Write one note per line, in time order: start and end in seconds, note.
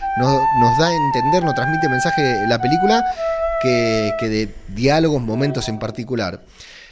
0.00 0.24 G5
0.24 0.81 A5
0.84 1.11 A#5
1.11 1.40 A5
1.40 2.56 G5
2.56 3.14 F#5
3.15 4.30 E5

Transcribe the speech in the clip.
nos da a entender, nos transmite mensaje la película, que, de diálogos, momentos en particular.